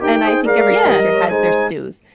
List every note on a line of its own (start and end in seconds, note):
0.00 0.43 D#4
0.00 0.21 G4
0.00 0.22 A#4
0.00 0.45 G5
0.24 0.45 G#4
0.24 0.44 C5
0.43 0.85 G#3
0.43 1.29 A#4
0.43 0.85 D5
0.43 0.88 F5
0.85 1.28 G3
0.85 1.06 D#5
0.85 1.28 D#5
1.11 1.28 C#5
1.28 1.71 G#3
1.28 1.71 D#4
1.28 1.71 C5
1.28 1.71 G#5